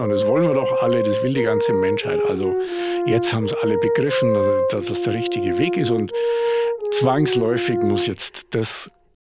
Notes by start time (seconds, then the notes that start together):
0.00 C5
1.34 A#4
2.01 G#4
2.34 F#4
2.66 F4
3.39 A#4
4.07 C5
4.75 F4
6.10 A#4
6.78 G#4
7.13 F#4
7.46 F4